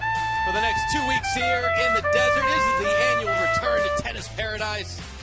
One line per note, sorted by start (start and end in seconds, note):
0.00 1.22 A5
1.22 1.40 G5
1.40 1.60 F5
1.62 2.02 E5
2.03 2.41 D5
2.41 2.82 C5
2.83 3.23 D5
3.25 3.64 E5
3.64 4.04 D5